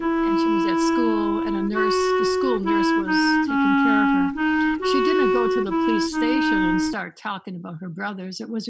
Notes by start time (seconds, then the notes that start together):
0.00 E4
1.72 F#4
2.63 E4
3.04 D#4
3.45 C#4
4.33 D#4
4.79 F#4
5.66 E4
6.09 D#4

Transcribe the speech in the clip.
and she was at school and a nurse the school nurse was taking care of her she didn't go to the police station and start talking about her brothers it was